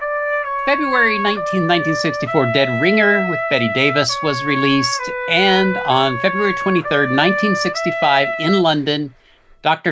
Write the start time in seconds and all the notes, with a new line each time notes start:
0.00 D5
0.44 C#5
1.36 D5
2.26 E5
4.08 C#5
4.98 B4
5.89 C#5
6.84 D5
7.74 E5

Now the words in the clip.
February 19, 1964, Dead Ringer with Bette Davis was released. And on February 23rd, 1965, in London, Dr.